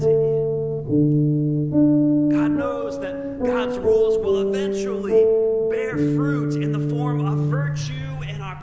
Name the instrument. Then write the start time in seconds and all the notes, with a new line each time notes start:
tuba
0.00 A3
0.88 D3
1.71 D4
2.54 C#4
3.40 B3
3.83 A3
4.23 G3
5.08 A3
5.92 D3